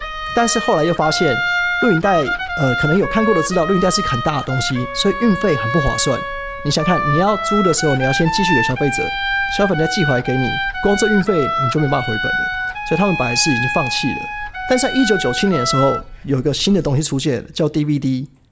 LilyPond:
\new Staff \with { instrumentName = "oboe" } { \time 4/4 \tempo 4 = 120 dis''2 f''2 | dis''8 f''16 fis''16 f''4 cis''4 dis''4~ | dis''4 f''8 cis''2~ cis''8~ | cis''4. d''4 e''4 fis''8 |
g''8 a''4 g''2 fis''8~ | fis''8 g''4 fis''4 e''4 fis''8~ | fis''4. gis''2~ gis''8~ | gis''4 fis''2 e''4 | }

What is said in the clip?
但是后来又发现录影带，呃，可能有看过的知道，录影带是很大的东西，所以运费很不划算。你想看，你要租的时候，你要先寄去给消费者，消费者再寄回来给你，光这运费你就没办法回本了。所以他们本来是已经放弃了。但是在一九九七年的时候，有一个新的东西出现，叫 DVD。